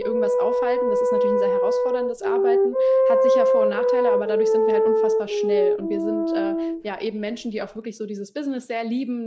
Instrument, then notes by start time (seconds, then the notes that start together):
horn
0.00 B4
2.20 G4
2.71 C5
3.73 B4
4.22 A4
5.27 G#4
5.79 E4